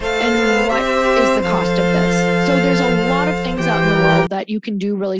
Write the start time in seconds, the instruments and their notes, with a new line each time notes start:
0.00 cello A3, viola A4, violin C5 F5
0.35 cello B3
0.69 cello C4, viola G4, violin E5
1.42 cello F3, viola A4, violin F5
3.57 cello E3, viola G4, violin G5
3.92 violin A#4